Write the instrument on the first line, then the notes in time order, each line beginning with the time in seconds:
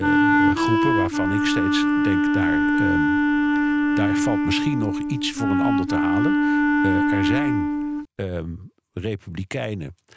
clarinet
0.00 D4
0.55 E4
1.10 D4
5.34 C#4
5.85 D4